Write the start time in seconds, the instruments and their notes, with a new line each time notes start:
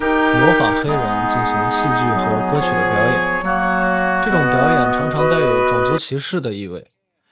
0.00 bassoon D#3, clarinet D#4, oboe G4, flute A#4
0.86 bassoon G#3, clarinet B3, oboe D#4, flute G#4
2.14 bassoon F#3
2.54 bassoon F3, oboe G#4, flute C#5
3.42 bassoon F#3, clarinet A#3, oboe F#4
4.27 bassoon B2, clarinet B3, flute D#5
5.13 bassoon B3, clarinet F#4, oboe B4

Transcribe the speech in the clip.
模仿黑人进行戏剧和歌曲的表演。这种表演常常带有种族歧视的意味，